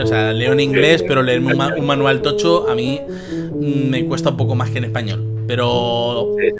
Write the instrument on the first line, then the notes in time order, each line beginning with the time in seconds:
tuba
0.00 A2
0.44 A3
0.66 G#3
0.88 F#3
1.30 E3
1.77 B3
1.95 A3
2.19 G#3
2.61 A3
2.84 C#4
3.06 F#3
3.27 E3
3.51 D3
3.93 E3
4.37 A2
5.72 F#3
6.14 G#3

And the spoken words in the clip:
O sea, leo en inglés, sí. pero leerme un, ma- un manual tocho a mí mm, me cuesta un poco más que en español. Pero